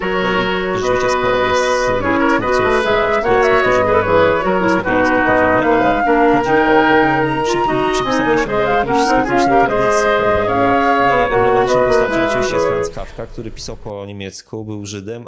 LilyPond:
<<
  \new Staff \with { instrumentName = "flute" } { \time 4/4 \tempo 4 = 149 cis''2 dis''2~ | dis''4 cis''4 dis''4 e''4 | fis''8 e''8 dis''4 cis''2 | b'4 dis''4 f''2 |
g''2 ais''2 | gis''4 dis''8 f''8 fis''4 f''4 | dis''2 f''2 | fis''4 dis''4 e''4 cis''4 | }
  \new Staff \with { instrumentName = "oboe" } { \time 4/4 ais'2 b'2~ | b'4 gis'8 ais'8 b'2 | cis''4. b'4. ais'4 | fis'2 b'4 ais'4~ |
ais'2. dis''4~ | dis''8. cis''16 c''4 ais'4 gis'8 ais'8 | c''2 cis''2~ | cis''4 b'2. | }
  \new Staff \with { instrumentName = "clarinet" } { \time 4/4 fis'1~ | fis'4 e'4 fis'4 gis'4 | fis'4. gis'16 a'16 gis'4 fis'8 e'8 | dis'2. d'4 |
dis'2~ dis'8 f'8 fis'4 | dis'4 gis'4 cis'8 dis'8 f'8 g'8 | gis'1 | fis'2 e'8 fis'8 gis'4 | }
  \new Staff \with { instrumentName = "bassoon" } { \time 4/4 fis2 b2~ | b4 cis'4 b8 a8 gis4 | ais4 b4 e4 fis4 | b,4 b4 ais8 gis8 ais4 |
dis2. dis'4 | c'8 ais8 gis4 ais8 c'8 cis'4 | gis2 cis'4. b8 | ais4 b8 ais8 gis4 e4 | }
>>